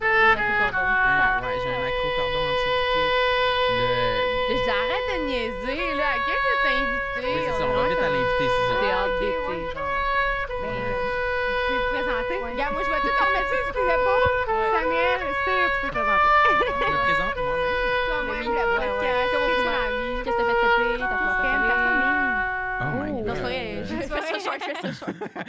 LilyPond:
\new Staff \with { instrumentName = "oboe" } { \time 4/4 \tempo 4 = 83 a'8 gis'8 fis'4 b'2~ | b'1 | cis''2 b'2~ | b'4. cis''4 b'4.~ |
b'4. cis''4. b'4 | a'8 b'8 cis''4 d''4 cis''4 | b'4. ais'8 b'2 | ais'4 fis'2. | }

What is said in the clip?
euh, Les j'ai un- accrocordons. un- ouais, j'ai un Ouais. accrocordon en dessous du pied. Puis là. Puis là, je dis arrête de niaiser. Là, à qui t'as invité? Oui, c'est ça, on va vite à l'inviter, c'est ça. Ah, Théâtre ok, d'été, ouais. genre un peu. Ben, Ouais. Vous pouvez vous présenter. Ouais. Regarde, moi, je vais tout te remettre sur tes épaules. Ouais. Samuel, Cyr, tu peux te présenter. Je me présente moi-même. Toi-même, oui. le Ouais, podcast, qu'est-ce que tu fais primaire. dans la vie? Qu'est-ce que t'as fait cet été? Ta couleur t'aimes, ta préférée? famille? Oh, my god. Non, c'est pas vrai. Je fais ça.